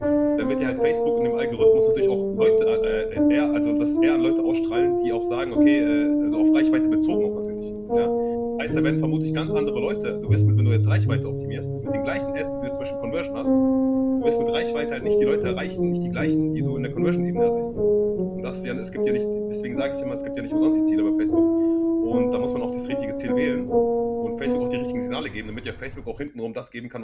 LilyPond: \new Staff \with { instrumentName = "tuba" } { \time 4/4 \tempo 4 = 76 d'8 c'8 ais4 a8 g8 a4 | d'4 e'4 f'4 d'4 | dis'4 gis4 ais4 dis4 | gis4 gis,4 cis4 cis'4~ |
cis'4 c'4 ais4 gis8 fis8 | f8 dis8 cis8 f8 ais8 gis8 fis4 | gis4 cis'4 dis'4 e'4 | b4 cis'8 b8 ais4 b4 | }